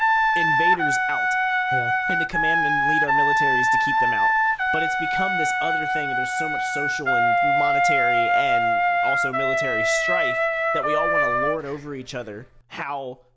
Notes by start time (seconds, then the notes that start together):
0.00 A5
0.78 F#5
2.31 G#5
3.07 A5
4.58 F#5
7.05 F5
9.32 E5
10.82 D5